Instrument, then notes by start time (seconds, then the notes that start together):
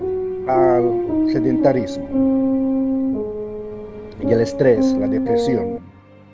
tuba
0.00 F#4
0.54 F4
1.08 D#4
1.58 C#4
2.11 C4
3.13 G#3
4.22 C#4
4.75 C4
5.25 A#3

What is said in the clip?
al sedentarismo y el estrés, la depresión,